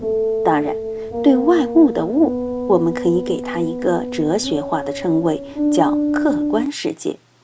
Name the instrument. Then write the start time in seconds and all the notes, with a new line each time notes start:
tuba
0.00 A3
1.11 A#3
2.22 B3
4.43 C#4
5.55 D4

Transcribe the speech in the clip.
当然，对外物的物，我们可以给它一个哲学化的称谓，叫客观世界。